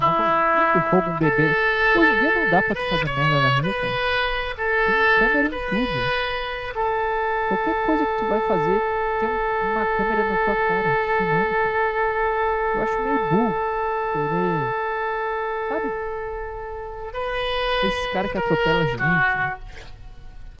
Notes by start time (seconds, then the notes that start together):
0.00 E4
1.21 A4
2.74 B4
3.06 C#5
3.62 B4
4.57 A4
5.51 B4
6.75 A4
17.13 B4
18.36 A#4
18.98 F#4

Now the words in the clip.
mas como, como é que tu rouba um bebê? Hoje em dia não dá pra tu fazer merda na rua, cara. Tem câmera em tudo. Qualquer coisa que tu vai fazer, tem um- uma câmera na tua cara, te filmando, cara. Eu acho meio burro tu querer. Sabe? Esses caras que atropelam gente.